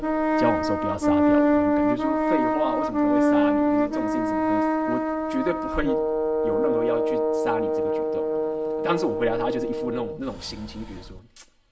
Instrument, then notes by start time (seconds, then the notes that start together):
bassoon
0.00 D#4
1.00 D4
1.97 D#4
2.92 D4
3.90 D#4
5.83 D#3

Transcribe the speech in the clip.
交往的时候不要杀掉我？那种感觉说废话，我怎么可能会杀你？就是这种事情怎么可能？我绝对不会有任何要去杀你这个举动。当时我回答他，就是一副那种那种心情，就觉得说，